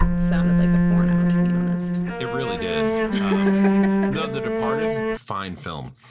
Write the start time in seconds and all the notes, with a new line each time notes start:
0.00 F3
2.08 A#3
2.57 A3
3.09 G3
4.14 A3